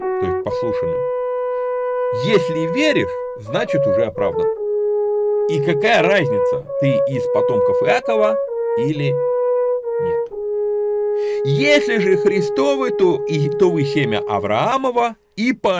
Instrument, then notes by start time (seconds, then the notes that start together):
horn
0.00 F#4
0.47 B4
3.45 C#5
3.54 D#5
3.66 C#5
4.15 B4
4.33 A4
4.56 G#4
5.96 A4
6.17 B4
6.65 C#5
7.11 B4
8.01 C#5
8.47 A#4
8.94 B4
9.83 A#4
10.31 G#4